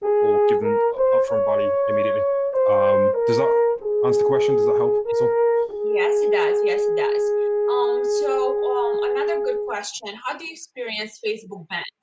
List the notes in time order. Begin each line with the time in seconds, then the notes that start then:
0.02 G#4
0.61 A#4
0.96 C5
1.26 C#5
2.53 C5
3.14 A#4
3.81 G#4
5.05 A#4
5.69 G#4